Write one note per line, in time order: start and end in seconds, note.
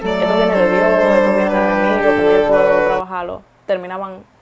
0.00 1.02 F#3
0.00 0.51 A3
0.00 1.50 A4
0.00 0.53 D5
0.53 3.00 D4
0.53 1.49 C5
1.02 2.02 G3
1.49 2.51 G4
1.49 1.99 B4
2.02 3.00 D3
2.02 2.52 A4
2.51 3.00 F#4
2.51 3.00 B4